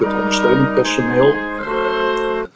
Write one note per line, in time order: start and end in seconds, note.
0.00 0.83 G3
0.00 1.62 D#4
0.00 0.82 A#4
0.00 0.84 D#5
0.82 1.64 G#3
0.82 1.61 G#4
0.82 2.45 C5
1.61 2.45 A3
1.61 2.45 F#4
1.61 2.42 C5